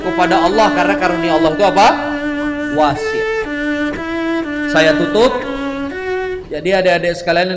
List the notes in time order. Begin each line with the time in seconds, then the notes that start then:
0.00 E4
0.50 D4
0.99 E4
1.48 D4
2.95 A4
3.44 D4
3.96 E4
4.44 D4
5.21 C#4
5.28 B3
5.43 C#4
5.90 F#4